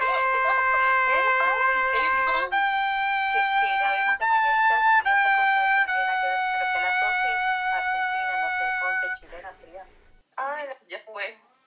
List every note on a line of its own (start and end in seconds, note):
0.00 2.50 C5
2.51 4.17 G5
4.20 5.03 A5
5.04 5.87 G5
5.87 9.20 F#5